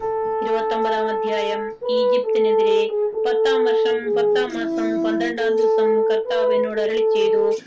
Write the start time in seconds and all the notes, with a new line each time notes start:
0.00 A4
1.81 B4
2.24 A4
2.89 G#4
3.13 A4
4.02 G#4
4.47 E4
5.35 A4
6.25 B4
6.73 A4